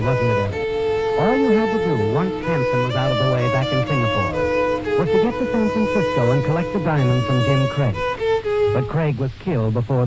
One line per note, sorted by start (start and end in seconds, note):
0.00 0.48 B4
0.52 2.42 A4
2.42 2.89 B4
2.89 3.37 D5
3.39 3.61 C#5
3.61 3.85 D5
3.86 4.33 C#5
4.33 4.81 B4
4.84 5.06 G#4
5.06 5.29 A4
5.29 6.96 B4
6.96 7.92 C#5
7.93 8.17 B4
8.18 8.42 A4
8.43 8.91 G#4